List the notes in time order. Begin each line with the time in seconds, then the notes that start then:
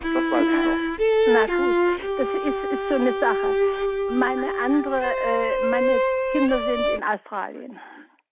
0.02 E4
0.98 A4
1.48 F4
2.01 G4
5.00 C5
6.49 D5